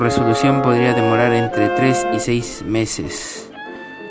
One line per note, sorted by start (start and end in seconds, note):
0.00 0.38 C#4
0.00 1.50 C#4
0.00 0.74 G#4
0.00 0.76 F5
0.38 0.73 C4
0.73 1.48 A#3
0.73 1.49 C#5
0.73 1.50 F#5
1.48 2.23 G#3
1.48 2.25 F4
1.48 2.25 C5
1.48 2.25 F5